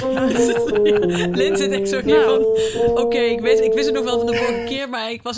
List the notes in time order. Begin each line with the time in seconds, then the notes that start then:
0.01 C4
0.34 A#3
0.70 G#3
1.01 F3
1.35 G3
2.05 A3
2.74 A#3
3.42 A3
4.09 A#3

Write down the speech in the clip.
Lin zit echt zo hier Nou. van... Oké, ik, wist, ik wist het nog wel van de vorige keer, maar ik was